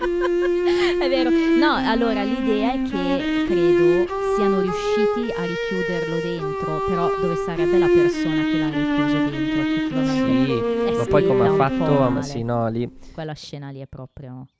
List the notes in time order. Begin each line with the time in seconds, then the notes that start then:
0.00 F4
1.15 E4
1.73 C4
2.91 C#4
3.19 D#4
3.47 F4
4.08 G4
4.66 G#4
5.23 A#4
6.38 G4
7.56 F4
8.12 D#4
8.72 D4
9.32 D#4
9.91 C4
10.48 A#3
11.07 G3
11.67 C4